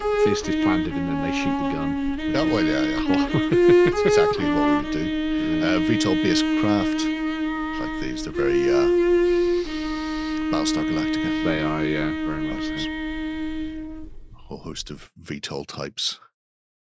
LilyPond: \new Staff \with { instrumentName = "viola" } { \time 4/4 \tempo 4 = 137 gis'4 dis'4 cis'2~ | cis'4 dis'2 cis'8 dis'8 | f'4 gis'4 d'4 dis'4~ | dis'1~ |
dis'2. f'4~ | f'2 dis'2~ | dis'1~ | dis'1 | }